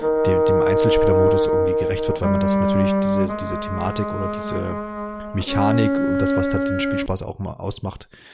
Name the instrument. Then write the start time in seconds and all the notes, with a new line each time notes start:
bassoon
0.00 D#3
2.21 G3
3.27 G#3
5.45 C#4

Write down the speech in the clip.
dem, dem Einzelspielermodus irgendwie gerecht wird, weil man das natürlich diese, diese Thematik oder diese Mechanik und das, was da den Spielspaß auch mal ausmacht,